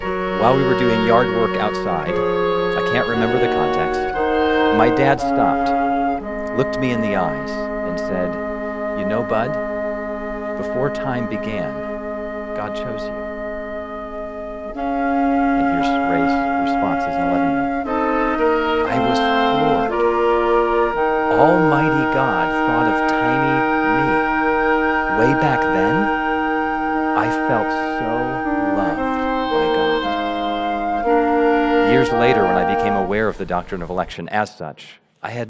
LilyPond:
<<
  \new Staff \with { instrumentName = "flute" } { \time 4/4 \tempo 4 = 58 cis''2. fis''4~ | fis''4 f''4 dis''2~ | dis''1~ | dis''2~ dis''16 f''4.~ f''16~ |
f''4~ f''16 dis''4 f''4 d''8.~ | d''16 g''2.~ g''8.~ | g''1~ | g''4 f''2 g''4 | }
  \new Staff \with { instrumentName = "oboe" } { \time 4/4 ais'2 cis''2 | c''4 gis'2.~ | gis'1~ | gis'1~ |
gis'4~ gis'16 a'8 ais'8 c''4 ais'8.~ | ais'1~ | ais'1 | c''2 ais'2 | }
  \new Staff \with { instrumentName = "clarinet" } { \time 4/4 fis'2 gis'4 fis'4 | dis'4 cis'4 c'2~ | c'1~ | c'2~ c'16 cis'4.~ cis'16~ |
cis'4~ cis'16 dis'4 c'4 f'8.~ | f'16 dis'2.~ dis'8.~ | dis'1~ | dis'2 d'4 ais4 | }
  \new Staff \with { instrumentName = "bassoon" } { \time 4/4 fis2 f4 dis,4 | dis4 cis4 gis2~ | gis1~ | gis2~ gis16 cis'4 cis8.~ |
cis16 cis'4 c'8 ais8 a4 ais8.~ | ais16 dis4 dis'2 dis8.~ | dis2 dis'4. d'8 | c'8 ais8 gis4 ais4 dis4 | }
>>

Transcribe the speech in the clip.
while we were doing yard work outside, I can't remember the context, my dad stopped, looked me in the eyes, and said, You know, Bud, before time began, God chose you. And here's Ray's response as an 11 year old I was floored. Almighty God thought of tiny me. Way back then? I felt so loved by God. Years later, when I became aware of the doctrine of election as such, I had